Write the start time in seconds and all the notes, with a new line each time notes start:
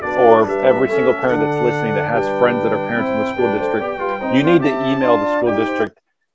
0.00 B3 D4 F#4 D5
0.24 A3
0.45 G3 B4 E5
0.85 A3 C#4 A4
1.28 D3 D4 F#5
2.09 G3 B4 G5
2.94 C4 E4 C5
3.35 G3 D4 B4
3.56 A3 C5
3.77 B3 G4 D5
3.98 G3 F4 B4
4.19 C4 D#4 C5
4.39 F4 D5
4.59 G4 E5 A5
5.01 D4 F4 D5
5.45 D#4 G4 G5
5.65 C5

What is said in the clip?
or every single parent that's listening that has friends that are parents in the school district, you need to email the school district